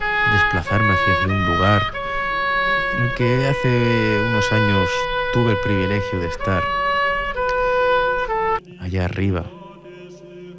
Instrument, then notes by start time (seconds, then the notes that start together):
oboe
0.00 G#4
0.65 C#5
1.28 D#5
1.93 C#5
3.19 B4
6.39 C#5
7.34 B4
8.28 A4